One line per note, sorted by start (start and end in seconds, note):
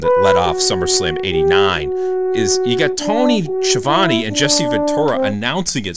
0.01 0.43 B4
0.43 1.29 F#4
1.30 1.73 G4
1.75 2.98 F#4
2.98 3.41 D4
3.44 3.84 F#4
3.84 4.26 E4
4.29 5.11 D4
5.11 5.32 C4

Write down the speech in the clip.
that led off SummerSlam 89 is you got Tony Schiavone and Jesse Ventura announcing it.